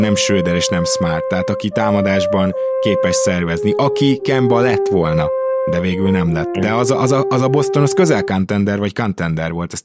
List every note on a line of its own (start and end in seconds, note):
0.00 1.67 C5
1.71 2.52 D5
2.52 3.35 C5
3.37 4.18 G#4
4.18 5.01 G4
5.01 5.84 C5
5.86 6.26 A#4
6.26 6.65 F4
6.65 8.32 G4